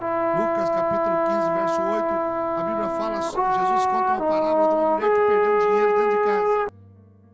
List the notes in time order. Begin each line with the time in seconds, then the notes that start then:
0.00 E4
3.35 F#4
4.18 D#4
5.01 G#4